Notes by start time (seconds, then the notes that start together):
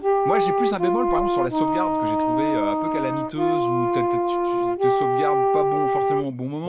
0.00 G4
0.74 F4
1.47 D#4
3.33 F4
4.76 G4